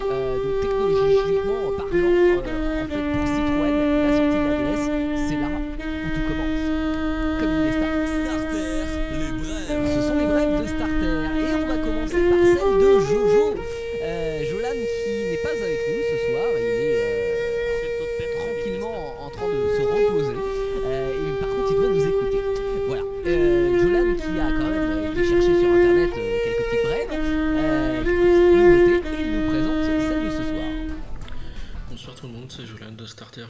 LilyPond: \new Staff \with { instrumentName = "viola" } { \time 4/4 \tempo 4 = 62 g'2 f'8 dis'8 d'4~ | d'2 dis'2~ | dis'2 d'4 dis'4~ | dis'8 f'8 g'8 gis'8 ais'2~ |
ais'1 | gis'4 g'2. | f'4 dis'4 f'4 ais'4 | dis'4 f'4 dis'2 | }